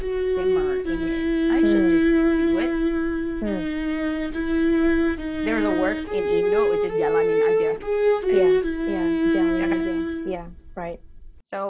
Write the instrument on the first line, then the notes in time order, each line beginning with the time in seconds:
viola
0.00 F#4
0.85 E4
3.45 D#4
4.33 E4
5.17 D#4
6.07 G#4
6.89 A4
7.81 G#4
8.22 F#4
8.63 E4